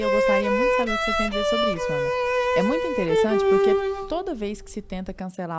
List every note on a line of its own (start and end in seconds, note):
0.00 0.42 C5
0.42 0.86 B4
0.86 1.30 E5
1.32 1.75 D5
1.76 3.07 B4
3.08 3.28 A4
3.28 4.16 G4